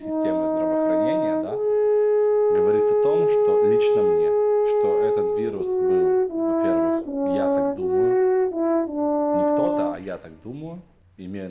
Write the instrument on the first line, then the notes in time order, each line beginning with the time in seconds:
horn
0.00 D#4
1.47 G#4
5.56 F#4
6.29 E4
7.05 C#4
7.77 F#4
8.51 E4
8.87 D4